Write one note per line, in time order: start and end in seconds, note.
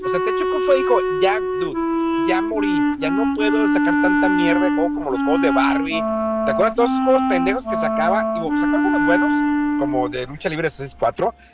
0.00 1.69 F#4
1.71 2.53 E4
2.53 2.95 D4
2.97 3.36 C#4
3.36 5.05 D4
5.10 5.89 C#4
5.89 6.73 A3
6.75 7.59 C4
7.62 8.45 A3
8.45 10.14 D4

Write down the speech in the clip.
O sea, THQ fue, dijo, ya, dude, ya morí, ya no puedo sacar tanta mierda de juego como los juegos de Barbie. ¿Te acuerdas todos esos juegos pendejos que sacaba? Digo, sacó algunos buenos, como de lucha libre 64